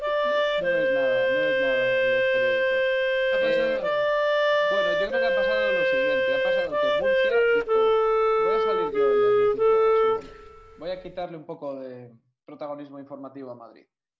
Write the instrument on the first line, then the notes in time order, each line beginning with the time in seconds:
clarinet
0.00 D5
0.62 C5
3.82 D5
5.09 C5
6.70 D5
7.01 C5
7.30 A#4
7.66 A4
8.92 G#4
9.56 A4